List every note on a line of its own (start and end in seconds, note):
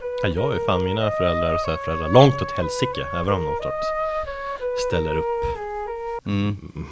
0.00 0.33 B4
0.36 0.99 A#4
0.99 1.64 D#5
1.64 2.61 C#5
2.61 2.93 B4
2.93 3.25 C#5
3.27 3.59 A#4
3.59 4.25 D#5
4.25 4.58 C#5
4.59 4.91 B4
4.91 5.55 A#4
5.55 5.87 G#4
5.87 6.19 A#4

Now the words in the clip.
Ja, jag är fan mina föräldrar och så här föräldrar långt åt helsike Även om de sorts ställer upp Mm.